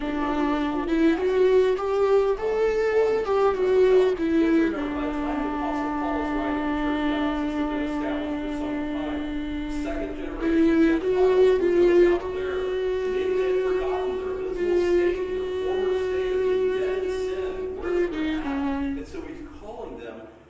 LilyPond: \new Staff \with { instrumentName = "viola" } { \time 4/4 \tempo 4 = 101 d'4. e'8 fis'4 g'4 | a'4. g'8 fis'4 e'4 | d'1~ | d'1~ |
d'4. e'4 fis'4 f'8~ | f'8 fis'2.~ fis'8~ | fis'8 f'4 fis'2~ fis'8~ | fis'2 f'8 dis'8 cis'4 | }